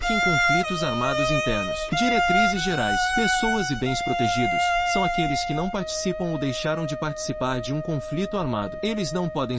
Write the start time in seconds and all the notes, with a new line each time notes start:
0.02 F5
0.63 D#5
1.91 F5
2.55 F#5
3.85 F5
5.76 D#5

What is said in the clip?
que em conflitos armados internos. Diretrizes gerais. Pessoas e bens protegidos são aqueles que não participam ou deixaram de participar de um conflito armado. Eles não podem